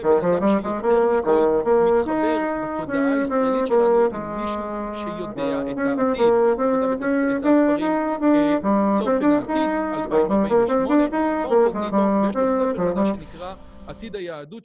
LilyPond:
\new Staff \with { instrumentName = "bassoon" } { \time 4/4 \tempo 4 = 146 dis8 f8 g8 gis8 ais4 dis4 | ais4 dis'2 cis'4 | c'4 ais4 gis2~ | gis4 cis4 cis'8 c'8 ais4 |
c'4 cis'4 d'4 dis'4 | d'4 g4 c'8 d'8 dis'4~ | dis'8 dis8 g8 ais8 c'8 d'8 dis'4 | ais8 gis8 g4 c'4 f8 g8 | }